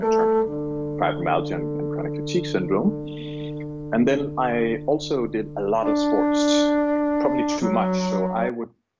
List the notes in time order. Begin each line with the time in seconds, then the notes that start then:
0.00 A3
0.45 D3
5.81 D4
7.60 F#3